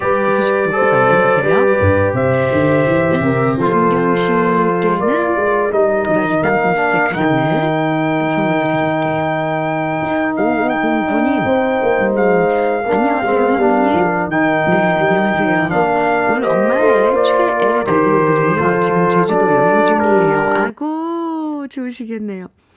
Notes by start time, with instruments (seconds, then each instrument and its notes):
0.00 tuba G3, trombone G4, horn B4, trumpet D5
0.71 trombone A4, horn C5
1.09 tuba F#3
1.43 tuba G3, trombone G4, horn B4
1.80 tuba G2
2.13 tuba C3, horn C5, trumpet E5
2.51 tuba D3
2.86 tuba E3
3.20 tuba C3, horn A#4
3.57 tuba F3, trombone F4, horn A4, trumpet C5
4.99 tuba A#3, horn A#4, trumpet D5
5.36 tuba G#3
5.71 tuba G3, trombone D#4, trumpet D#5
6.06 tuba D#3
6.43 tuba A#3, trumpet F5
6.75 trombone D4
7.12 tuba D#3, trombone D#4, trumpet G5
10.02 tuba D#4
10.35 trumpet F5
10.69 trumpet G5
11.07 tuba D4
11.44 tuba C4, horn C5
11.82 tuba A#3
12.13 tuba G#3, trumpet F5
12.85 tuba A#3, trombone D4, horn A#4
13.22 tuba G#3, trombone C4
13.56 tuba G3, trombone D4
13.92 tuba F3
14.27 tuba D#3, trombone D#4, trumpet G5
14.67 tuba F3
14.98 tuba G3
15.34 tuba D#3
15.69 tuba A#3, trombone D4, trumpet F5
16.41 trombone G4, horn C5, trumpet D#5
16.77 tuba A3, trombone F4
17.12 tuba A#3, trumpet D5
17.50 horn A#4
17.85 tuba D#3, trombone G4, trumpet C5
18.56 tuba F3, trombone F4, horn A4
19.28 tuba F#3, trombone D4, trumpet D5
19.99 tuba G3, horn G4, trumpet A#4